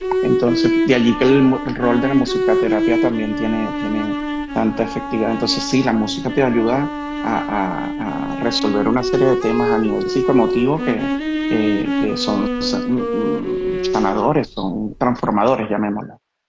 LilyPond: \new Staff \with { instrumentName = "viola" } { \time 4/4 \tempo 4 = 134 fis'4 e'4 d'2 | cis'4 fis'4 e'4 d'4~ | d'2 cis'2~ | cis'2 d'2~ |
d'2 cis'2 | fis'4 gis'4 fis'2 | b8 cis'8 dis'4. cis'8 b4~ | b4 ais4 fis2 | }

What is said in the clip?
Entonces, de allí que el, rol de la musicoterapia también tiene, tiene tanta efectividad. Entonces, sí, la música te ayuda a, resolver una serie de temas a nivel psicoemotivo que, que son mm, sanadores, son transformadores, llamémoslo.